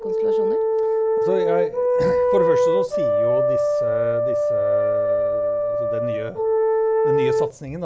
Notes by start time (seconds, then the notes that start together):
0.00 A4
1.73 B4
2.91 D5
6.35 A4